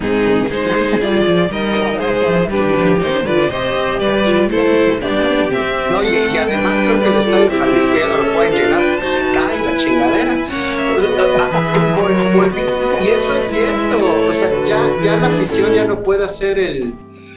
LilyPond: <<
  \new Staff \with { instrumentName = "violin" } { \time 4/4 \tempo 4 = 120 gis'4 c''4 d''4 dis''4 | c''4 b'4 c''8 d''8 dis''4 | d''4 c''4 d''4 e''4 | fis''4 g''4 d''4 e''4~ |
e''4 f''8 g''8 a''4 gis''4~ | gis''4 fis''8 e''8 dis''4 e''4 | cis''4 dis''2 e''4 | cis''4 b'2 a'4 | }
  \new Staff \with { instrumentName = "violin" } { \time 4/4 dis'4 gis'2 ais'4 | gis'4 g'4. b'8 c''4 | b'4 a'4 g'2 | a'4 b'4. a'8 g'4 |
a'4. b'8 c''8 b'4.~ | b'4 cis''4 b'2 | ais'4 b'2. | a'2 gis'4 e'4 | }
  \new Staff \with { instrumentName = "viola" } { \time 4/4 c'4 dis'4 f'4 dis'4~ | dis'4 d'4 dis'8 f'8 g'4~ | g'8 f'8 e'4 d'4 c'4~ | c'4 d'4 g'8 f'8 e'4 |
g'8 a'8 f'4 fis'4 e'4~ | e'4 cis'4 fis'4 gis'4 | fis'2. e'4~ | e'4 fis'4 e'8 d'8 cis'4 | }
  \new Staff \with { instrumentName = "cello" } { \time 4/4 gis,4 gis4 g8 f8 g4 | gis8 f8 g8 f8 dis8 d8 c8 c'8 | g4 a4 b4 c'4 | a4 g2 c'4 |
cis'4 d'4 dis'4 e'4~ | e'4 ais4 b4 e4 | fis4 b4 a4 gis4 | a4 d4 e4 a,4 | }
>>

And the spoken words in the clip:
con los precios para, para las semifinales, güey. O sea, chinga tu puta madre, güey. No, y, y además creo que el Estadio Jalisco ya no lo pueden llenar porque se cae la chingadera. Uh, uh, ah, vol- volví- y eso es cierto. O sea, ya, ya la afición ya no puede hacer el,